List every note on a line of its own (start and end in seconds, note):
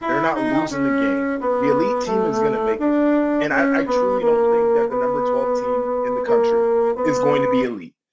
0.01 0.35 E4
0.35 0.69 D#4
0.70 1.40 C#4
1.40 2.06 B3
2.06 2.76 A3
2.79 3.49 D4
3.50 3.85 C#4
3.85 4.20 B3
4.21 4.89 A#3
4.89 6.26 B3
6.26 6.95 A#3
6.95 7.64 B3